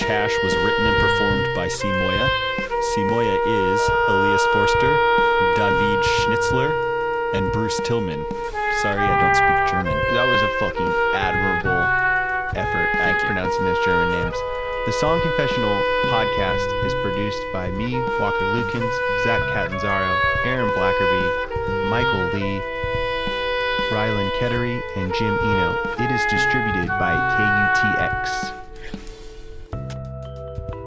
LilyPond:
\new Staff \with { instrumentName = "oboe" } { \time 4/4 \tempo 4 = 67 ais'2 c''4 ais'4~ | ais'1~ | ais'4. gis'8 g'4 c''4 | ais'8 gis'8 fis'4 gis'4 ais'4 |
b'1 | ais'4 b'4 cis''4 b'4 | ais'4 b'2. | ais'4 gis'4 fis'2 | }